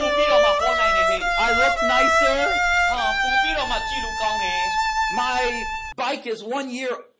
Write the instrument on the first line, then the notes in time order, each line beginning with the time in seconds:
violin
0.00 D5
0.59 E5
1.20 F5
1.76 E5
2.36 F5
2.97 G5
3.60 A5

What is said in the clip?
I look nicer. My bike is one year